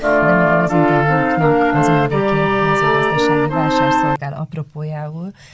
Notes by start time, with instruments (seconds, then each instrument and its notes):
0.00 bassoon D3, clarinet A3, oboe F4, flute D5
0.68 bassoon D4, clarinet F4, oboe A4, flute F5
1.07 bassoon C4, clarinet D#4
1.39 bassoon A#3, clarinet D4, oboe A#4
1.74 bassoon A3, oboe C5
2.10 bassoon G3, clarinet G4, oboe D5, flute A#5
2.81 bassoon A3
3.13 bassoon A#3, clarinet D4
3.47 bassoon C4, clarinet D#4, oboe C5, flute A5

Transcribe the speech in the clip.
de mivel az interjúnknak az újvidéki mezőgazdasági vásárszolgál apropójául,